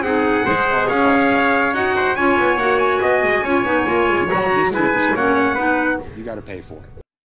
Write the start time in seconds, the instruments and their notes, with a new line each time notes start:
0.00 double bass C4, clarinet D#4, trumpet G#4 F#5
0.45 double bass G#3, clarinet G#4, trumpet C5
0.87 double bass C#4, trumpet C#5 F5
1.73 double bass D#4, clarinet F#4, trumpet F#5
1.96 trumpet C5
2.15 double bass C#4, clarinet F4, trumpet C#5 G#5
2.38 double bass B3
2.56 double bass A#3, clarinet F#4, trumpet F#5
2.78 trumpet G#5
3.01 double bass B3, trumpet D#5
3.23 double bass G#3
3.42 double bass C#4, clarinet F4, trumpet C#5
3.64 double bass B3, clarinet D#4
3.86 double bass A#3, clarinet F4
4.08 double bass G#3
4.30 double bass F#3, clarinet F#4, trumpet A#5
4.70 double bass G#3, clarinet E4, trumpet B4 G#5
4.92 clarinet D#4
5.15 double bass A#3, clarinet C#4, trumpet C#5 F#5
5.54 double bass B3, clarinet D#4, trumpet B4